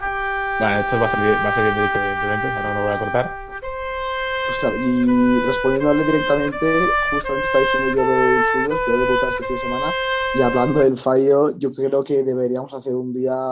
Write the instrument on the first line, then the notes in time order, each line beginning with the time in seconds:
oboe
0.00 G4
3.62 C5
5.06 B4
5.79 C5
6.51 D5
7.24 C5
7.96 A4
8.69 B4
9.41 C5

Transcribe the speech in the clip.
Vale, esto va a salir, va a salir en directo, evidentemente, o sea, no lo voy a cortar. Pues claro, y respondiéndole directamente, justamente estaba diciendo yo lo del fútbol, espero debutar este fin de semana. Y hablando del fallo, yo creo que deberíamos hacer un día,